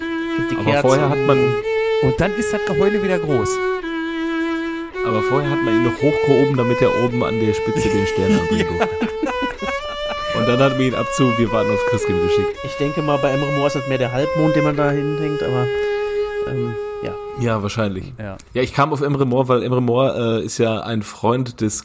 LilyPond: \new Staff \with { instrumentName = "violin" } { \time 4/4 \tempo 4 = 110 e'4. fis'8 gis'4 a'4 | gis'2 fis'4 e'4~ | e'4 fis'4 e'4 a'4 | b'4 a'2.~ |
a'4 b'8 cis''8 d''2 | cis''4 b'4 gis'4 cis''4~ | cis''2 c''4 gis'4~ | gis'1 | }